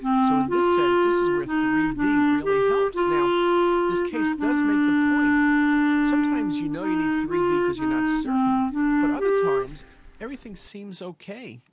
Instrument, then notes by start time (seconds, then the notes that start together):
clarinet
0.00 C4
0.48 F4
1.45 D#4
1.94 D4
2.42 G4
2.94 F4
4.10 D#4
4.37 D4
6.78 D#4
7.27 F4
7.74 D#4
8.22 C4
8.71 D4
9.17 G4